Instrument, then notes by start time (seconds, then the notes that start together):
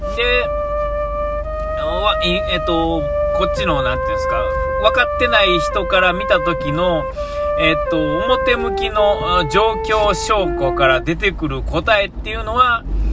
flute
0.00 D5
1.42 D#5
2.88 D5
3.56 C5
4.98 D5
5.70 C5
7.15 D5
7.85 C5
8.55 G4
8.94 A4
10.35 F4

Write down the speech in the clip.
で、えっ、ー、と、こっちの、なんていうんですか、分かってない人から見た時の、えっと、表向きの状況証拠から出てくる答えっていうのは、